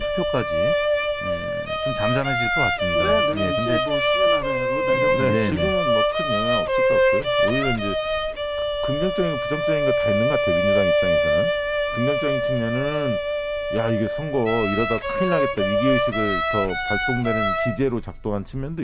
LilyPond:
\new Staff \with { instrumentName = "violin" } { \time 4/4 \tempo 4 = 108 d''2. dis''4 | f''4 d''4 dis''4 d''4 | c''2 d''4 dis''4 | c''4 d''8 dis''16 f''16 dis''4 d''4~ |
d''1~ | d''1~ | d''2 e''4 cis''4 | d''4 e''4 fis''4 e''4 | }